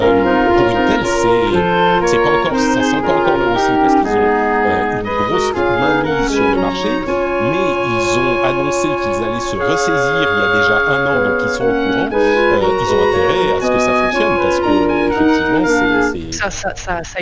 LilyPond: <<
  \new Staff \with { instrumentName = "oboe" } { \time 4/4 \tempo 4 = 119 ais'2. c''4 | cis''4 c''4 ais'2 | gis'2 dis''4 f''4 | fis''8 gis''8 ais''4 gis''2~ |
gis''2. f''4~ | f''2. fis''4 | gis''4 ais''2 gis''4~ | gis''4 ais''8 gis''8 fis''4 f''4 | }
  \new Staff \with { instrumentName = "flute" } { \time 4/4 f'2 ais'4 a'4 | ais'4. gis'4 g'16 f'16 g'4 | dis'2 b'8 ais'8 gis'4 | ais'8 b'8 cis''2.~ |
cis''1~ | cis''1 | b'4 ais'8 b'8 cis''8 ais'8 dis''4 | cis''8 b'8 ais'2~ ais'8 gis'8 | }
  \new Staff \with { instrumentName = "clarinet" } { \time 4/4 cis'8 dis'8 f'8 dis'8 f'2~ | f'4 dis'4 f'4 dis'8 cis'8 | b2 gis'8 fis'8 f'8 dis'8 | cis'4. dis'8 f'2~ |
f'2. gis'4~ | gis'2. cis'4 | dis'8 f'8 fis'2. | f'2 dis'4 d'4 | }
  \new Staff \with { instrumentName = "tuba" } { \time 4/4 ais8 c'8 cis'8 c'8 cis'8 ais8 f4 | ais4 c'4 cis'4 dis'4 | gis2. cis'8 b8 | ais8 gis8 fis4 cis'2~ |
cis'1~ | cis'2 b4 ais4 | gis4 fis8 gis8 ais8 fis8 b4 | cis'4 d'4 dis'4 ais4 | }
>>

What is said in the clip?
pour Intel, c'est c'est pas encore, ça sent pas encore le roussi parce qu'ils ont euh, une grosse mainmise sur le marché, mais ils ont annoncé qu'ils allaient se ressaisir il y a déjà un an, donc ils sont au courant. Euh, ils ont intérêt à ce que ça fonctionne parce que effectivement, c'est ça, ça, ça,